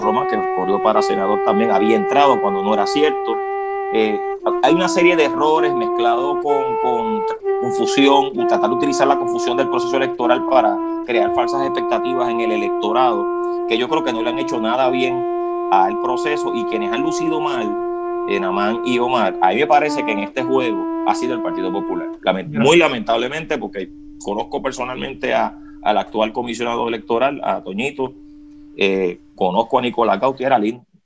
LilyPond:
\new Staff \with { instrumentName = "saxophone" } { \time 4/4 \tempo 4 = 65 fis'4 g'2.~ | g'8. f'16 e'4 f'4 a'4 | g'4 f'2 e'4 | f'2. e'4 |
f'1~ | f'4. d'8 e'2 | d'1~ | d'1 | }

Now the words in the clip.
Román, que corrió para senador también, había entrado cuando no era cierto. Eh, hay una serie de errores mezclados con, con confusión, tratar de utilizar la confusión del proceso electoral para crear falsas expectativas en el electorado que yo creo que no le han hecho nada bien al proceso y quienes han lucido mal, en Amán y Omar, a mí me parece que en este juego ha sido el Partido Popular. muy lamentablemente, porque conozco personalmente a, al actual comisionado electoral, a Toñito, eh, conozco a Nicolás Gautier Alín,